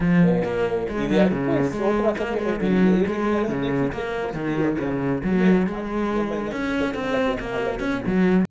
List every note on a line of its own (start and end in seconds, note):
0.00 0.42 F3
0.43 0.87 A#3
0.88 1.09 G#3
1.09 1.31 F#3
1.31 1.71 C#3
1.71 2.15 G#3
2.18 2.38 A#3
2.38 2.59 G#3
2.61 3.04 F#3
3.06 3.48 G#3
3.48 3.92 C#3
3.92 4.33 A#3
4.33 4.77 D#3
4.78 5.22 C#3
5.23 5.66 F#3
5.66 6.51 G#3
6.51 6.94 C#4
6.94 7.37 C4
7.39 7.79 A#3
7.79 8.01 C#4
8.06 8.45 F#3